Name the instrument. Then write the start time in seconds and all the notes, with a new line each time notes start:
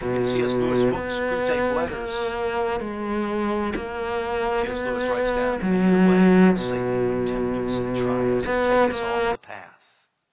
cello
0.01 B2
0.94 B3
1.88 A#3
2.80 G#3
3.75 A#3
4.66 B3
5.62 F#3
6.56 B2
8.45 B3
8.90 A#3